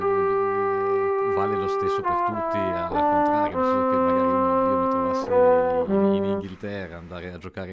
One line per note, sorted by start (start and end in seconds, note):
0.00 2.03 G4
2.03 2.32 F4
2.32 2.91 E4
2.93 3.51 D4
3.51 5.26 C4
5.27 5.85 B3
5.85 6.43 G3